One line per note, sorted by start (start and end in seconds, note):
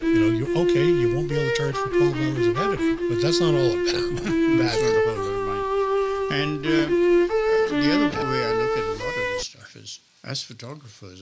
0.01 0.44 E4
0.45 1.29 F4
1.29 1.72 A#4
1.73 1.91 G4
1.91 2.13 F4
2.13 2.35 D#4
2.36 2.55 F4
2.55 2.76 G4
2.78 2.97 E4
2.97 4.26 F4
4.27 4.70 E4
4.72 5.15 A4
5.15 6.65 G4
6.65 6.86 E4
6.88 7.29 F4
7.29 7.69 A4
7.69 8.12 D4
8.12 8.98 A4
8.99 9.42 B4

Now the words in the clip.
You know, you okay, you won't be able to charge for 12 hours of editing, but that's not all about. That's not a whole lot of money. And uh, uh, the other way I look at a lot of this stuff is, as photographers